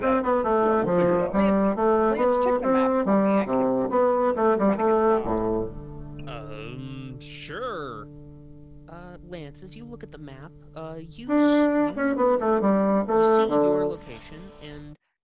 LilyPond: \new Staff \with { instrumentName = "bassoon" } { \time 4/4 \tempo 4 = 138 c'8 b8 a4 f4 g4 | a4 b4 c'4 g4 | c4 b4 a8 g8 a4 | a,4 d2.~ |
d1~ | d1~ | d2 d'4. cis'8 | b8 a8 g4 a4 d4 | }